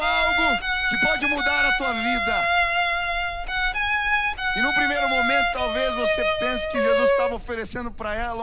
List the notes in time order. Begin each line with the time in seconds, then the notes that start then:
0.00 F5
0.61 F#5
1.21 G#5
1.37 F#5
1.81 F5
3.47 F#5
3.74 G#5
4.37 F#5
4.94 F5
5.56 D#5
6.74 C#5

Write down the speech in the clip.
algo que pode mudar a tua vida. E no primeiro momento, talvez você pense que Jesus estava oferecendo para ela